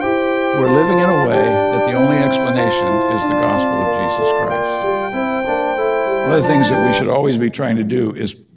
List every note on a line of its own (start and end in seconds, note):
0.00 0.66 E4
0.00 0.64 G4
0.00 1.28 C5
0.00 0.64 G5
0.64 1.28 F4
0.64 1.30 F4
0.64 1.28 A5
1.29 1.93 D4
1.29 1.93 G4
1.29 1.92 D5
1.29 2.55 G5
1.92 2.57 C4
1.92 2.56 E4
1.92 3.20 C5
2.55 5.11 F4
2.55 2.87 F4
2.55 4.47 A5
2.87 3.19 E4
3.21 3.53 D4
3.21 5.12 D5
3.53 3.83 C4
3.83 4.15 A#3
4.17 4.49 A3
4.49 4.80 A#3
4.49 6.41 G5
4.82 5.12 G3
5.12 5.44 C4
5.12 5.43 E4
5.12 6.73 C5
5.46 5.76 A#3
5.46 5.77 D4
5.76 6.06 A3
5.76 6.40 E4
6.06 6.38 G3
6.38 6.70 F3
6.38 7.02 D4
6.38 6.72 A5
6.72 7.02 G3
6.72 7.02 B4
6.72 7.02 G5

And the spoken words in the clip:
who are living in a way that the only explanation is the gospel of Jesus Christ. One of the things that we should always be trying to do is